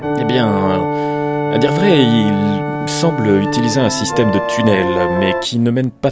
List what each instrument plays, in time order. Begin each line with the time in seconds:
0.00 tuba D3, trombone D4, horn A4, trumpet F#5
3.41 tuba D4, trumpet A5
3.75 tuba C4, trombone E4
4.08 tuba A#3, trombone F4, horn D5
4.77 tuba F4, horn C5
5.14 trombone E4